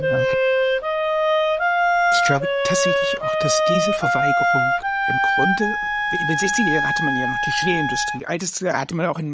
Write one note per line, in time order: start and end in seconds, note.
0.00 0.80 C5
0.81 1.58 D#5
1.58 2.38 F5
2.39 3.19 C#5
3.20 4.00 D#5
4.00 4.80 F5
4.81 5.58 G5
5.58 8.18 G#5